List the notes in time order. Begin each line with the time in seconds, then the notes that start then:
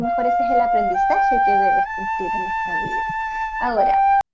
0.00 F5
0.93 G5
1.85 A5
3.75 G5